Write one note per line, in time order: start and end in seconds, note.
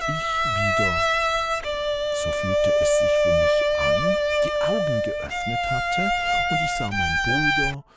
0.00 1.62 E5
1.63 5.28 D5
5.30 6.90 F5
6.90 7.71 G5